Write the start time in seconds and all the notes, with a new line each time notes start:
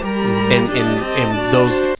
0.00 G3 G4 A#4 A#5
0.65 D4 D#5 A5
1.00 C4
1.30 D4 F#4 D5
1.68 C5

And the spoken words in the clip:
mm-hmm. and and and those